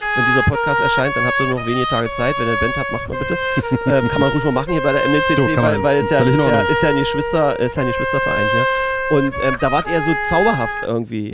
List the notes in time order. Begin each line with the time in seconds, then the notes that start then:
0.00 G#4
0.52 A#4
1.03 C#5
1.56 D#5
2.04 C#5
3.12 C5
3.62 A#4
4.67 C5
5.72 A#4
7.76 C5
9.31 C#5
9.59 D#5
9.84 G#4